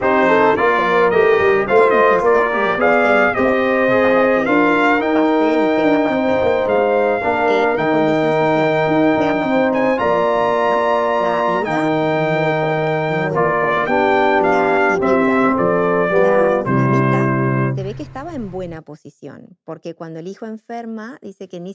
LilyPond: <<
  \new Staff \with { instrumentName = "trumpet" } { \time 4/4 \tempo 4 = 108 c''4 d''4 dis''4 f''8 dis''8 | d''4 f''4 dis''2 | f''4 g''2. | f''2 g''2~ |
g''4. gis''8 ais''2~ | ais''4 g''2. | d''4 g''4 f''4 e''4 | d''2 c''2 | }
  \new Staff \with { instrumentName = "horn" } { \time 4/4 g'8 a'8 ais'2 c''4 | ais'4 d''4 c''2 | ais'2. c''4~ | c''4 ais'2.~ |
ais'4 c''4 d''2~ | d''4 ais'2.~ | ais'4 g'2. | a'4 g'8 f'8 e'2 | }
  \new Staff \with { instrumentName = "trombone" } { \time 4/4 dis'4 f'4 g'4 f'4~ | f'8 g'8 gis'4 g'4 gis'4 | f'4 dis'2.~ | dis'4 d'4 dis'2~ |
dis'2 f'2~ | f'4 dis'2. | f'4 d'2 c'4~ | c'4 b4 g2 | }
  \new Staff \with { instrumentName = "tuba" } { \time 4/4 c'4 ais4 a8 g8 a4 | ais4 b4 c'2 | d'4 dis'4. d'8 c'8 ais8 | gis4 ais4 dis2 |
dis'8 d'8 c'4 ais2~ | ais4 dis2. | ais4 b2 c'4 | f4 g4 c2 | }
>>